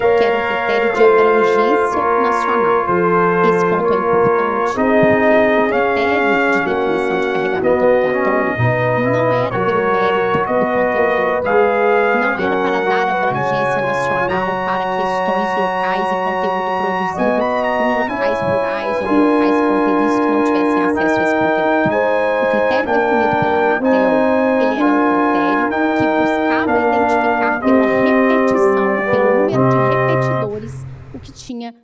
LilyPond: <<
  \new Staff \with { instrumentName = "trumpet" } { \time 4/4 \tempo 4 = 63 f''2 cis''4 c''4 | cis''4 dis''4 f''4 fis''4 | dis''2 cis''4 dis''4 | f''4 fis''4 gis''4 ais''4~ |
ais''2 gis''16 b''16 ais''8 gis''4~ | gis''2 g''4 gis''4 | g''4 gis''2 g''4 | f''4 dis''4 d''4 dis''4 | }
  \new Staff \with { instrumentName = "horn" } { \time 4/4 cis''4 c''4 ais'4 a'4 | ais'4 gis'2 fis'4~ | fis'4 b'4 ais'4 b'4~ | b'4 ais'8. b'16 cis''2~ |
cis''2 dis''4 cis''8. b'16 | ais'2. c''4 | ais'4 c''4 ais'2~ | ais'4 g'2. | }
  \new Staff \with { instrumentName = "trombone" } { \time 4/4 ais'4 f'2.~ | f'4 dis'4 cis'2 | b8 cis'8 dis'8 e'8 fis'2 | gis'4 cis'8 fis'4 f'8 fis'4~ |
fis'2. e'4 | f'2 dis'2 | d'4 dis'4 f'4 dis'4 | d'4 c'4. b8 c'4 | }
  \new Staff \with { instrumentName = "tuba" } { \time 4/4 ais4 a4 ais4 f4 | ais4 c'4 cis'4 ais4 | b4 b,4 fis4 b8 ais8 | gis4 fis4 cis4 fis4~ |
fis2 b4 cis'4 | d'2 dis'4 gis4 | ais4 c'4 d'4 dis'4 | ais4 c'4 g4 c4 | }
>>